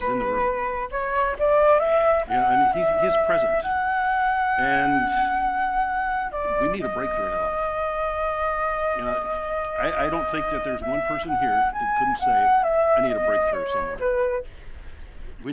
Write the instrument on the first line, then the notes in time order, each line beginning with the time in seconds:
flute
0.00 B4
0.91 C#5
1.38 D5
1.79 E5
2.27 F#5
2.73 E5
3.62 F#5
6.31 D5
6.79 D#5
10.80 E5
11.26 F#5
11.72 G#5
12.19 F#5
12.63 E5
13.08 D#5
13.52 C#5
13.99 B4